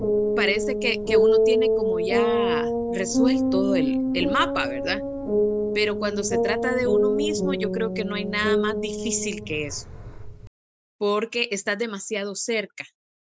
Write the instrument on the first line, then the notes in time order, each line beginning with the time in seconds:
tuba
0.00 G#3
1.06 A3
2.09 A#3
3.13 C4
4.21 C#4
5.26 G#3
6.30 A#3
6.85 G#3
7.38 F#3
8.42 G#3